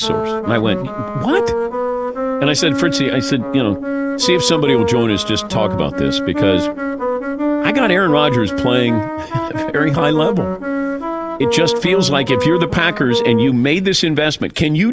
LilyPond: \new Staff \with { instrumentName = "bassoon" } { \time 4/4 \tempo 4 = 142 a4 gis8 fis8 gis4 ais4 | b4 c'4 cis'2 | cis4 cis'4 b4 ais4 | gis4 fis4 cis'4 d'4 |
cis'8 b8 cis'8 d'4. b4 | cis'4 dis'4 e'8 dis'8 cis'8 b8 | ais8 fis8 cis'4 e'4 ais4 | fis4 b4 gis4 ais4 | }